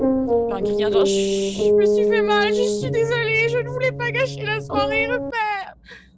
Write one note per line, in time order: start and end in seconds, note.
0.00 0.27 C4
0.27 0.59 A#3
0.61 0.91 G#3
0.91 1.54 G3
1.57 2.80 G#3
2.80 4.70 C#3
4.73 5.31 C#4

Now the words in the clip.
Puis en criant genre Chut, je me suis fait mal, je suis désolée, je ne voulais pas gâcher la soirée, Rupert.